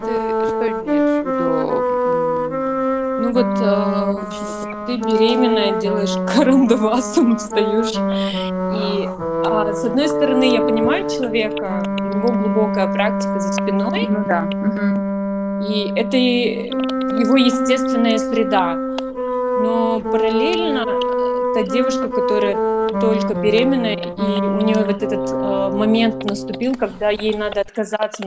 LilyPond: \new Staff \with { instrumentName = "bassoon" } { \time 4/4 \tempo 4 = 72 a4 d'8 c'8 b4 c'4 | g4 gis4 a4 fis4 | gis4 a8 g8 fis4 e4 | d2 g2~ |
g1 | c'2. b4 | a4 b4 c'8 b8 a8 g8 | f4 g4 c2 | }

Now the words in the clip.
ты что имеешь в виду? Ну вот э, ты беременная, делаешь карандавасом, встаешь. И а, с одной стороны, я понимаю человека, у него глубокая практика за спиной. Ну да. Угу. И это его естественная среда. Но параллельно э, та девушка, которая только беременная, и у нее вот этот э, момент наступил, когда ей надо отказаться